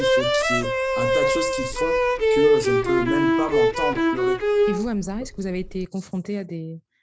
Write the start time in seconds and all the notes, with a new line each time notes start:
0.00 C5
0.20 D5
0.42 E5
0.62 C5
1.75 B4
2.19 A4
2.64 G4
2.85 F4
3.05 E4
3.51 A4
3.74 B4
3.95 E4
4.17 F#4
4.40 G#4